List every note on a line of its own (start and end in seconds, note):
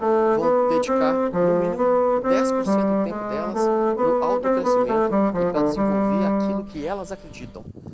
0.00 0.40 A3
0.40 0.84 B3
0.86 1.31 C4
1.32 1.76 F3
1.76 2.21 B3
2.22 2.65 C4
2.65 3.08 G3
3.08 3.53 G#3
3.53 3.96 A3
3.96 4.40 B3
4.43 4.63 C4
4.63 4.85 B3
4.87 5.10 A3
5.10 5.32 G3
5.33 5.53 F3
5.53 5.75 D3
5.75 6.64 G3